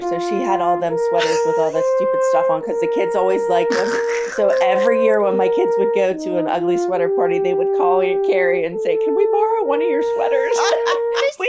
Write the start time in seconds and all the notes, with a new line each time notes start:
0.00 F4
0.88 A#4
1.72 C5
2.60 A#4
4.34 C5
5.21 A#4
6.10 D#4
6.52 F4
6.92 G4
8.71 A4
9.58 A#4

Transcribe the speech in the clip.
so she had all them sweaters with all that stupid stuff on because the kids always liked them. so every year when my kids would go to an ugly sweater party, they would call Aunt Carrie and say, "Can we borrow one of your sweaters? we